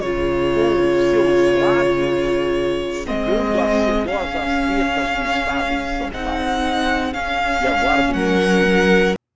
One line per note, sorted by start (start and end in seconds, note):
0.00 3.06 C#3
0.00 3.05 F4
0.00 8.14 G#4
0.00 3.05 C#5
3.05 4.06 G#3
3.05 4.06 C4
3.05 4.07 D#5
4.06 6.09 C#4
4.06 6.11 C#4
4.06 6.10 F5
6.12 7.14 C4
6.12 7.12 D#4
6.12 7.13 F#5
7.12 9.15 C#4
7.12 8.14 C#4
7.12 8.13 F5
8.13 9.15 F#3
8.13 9.16 A#4
8.13 9.15 F#5